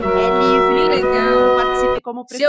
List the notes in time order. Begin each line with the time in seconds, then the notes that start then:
0.00 F#3 F#4 A#4 E5
0.99 B3 B4 D#5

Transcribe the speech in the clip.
É livre para que todo mundo participe como preferir.